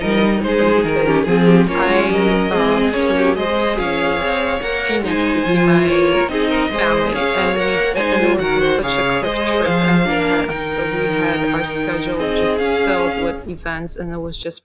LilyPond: <<
  \new Staff \with { instrumentName = "violin" } { \time 4/4 \tempo 4 = 143 dis''4 c''4 ais'4 gis'4 | cis''4 dis''2 cis''4 | dis''4 f''2 fis''4 | gis''2 cis''4 dis''4~ |
dis''4 f''4 fis''4 gis''4 | fis''4 f''4 dis''4 f''4~ | f''4 g''2.~ | g''4 dis''4 f''2 | }
  \new Staff \with { instrumentName = "violin" } { \time 4/4 ais'4 gis'4. g'8 gis'8 g'8 | f'4 ais'4 gis'4. g'8 | c''4 cis''2. | c''2~ c''8 ais'8 gis'8 ais'8 |
c''4 cis''2 c''4 | ais'8 c''8 cis''4 c''2 | ais'1~ | ais'4 gis'2. | }
  \new Staff \with { instrumentName = "viola" } { \time 4/4 dis'2~ dis'8 cis'8 c'4 | cis'2 c'4 cis'4 | gis'2. ais'4 | dis'4 f'2 dis'4 |
gis'2 ais'4 dis'8 f'8 | fis'4 gis'2. | d'4 dis'2.~ | dis'2 cis'2 | }
  \new Staff \with { instrumentName = "cello" } { \time 4/4 g4 gis4 dis4 f4 | ais8 gis8 fis4 gis4 ais4 | gis4 cis'4 c'4 ais4 | gis4 f4 ais4 c'4 |
gis4 cis'8 c'8 ais4 gis4 | dis4 cis4 gis4 f4 | ais4 dis2.~ | dis4 c'4 cis'2 | }
>>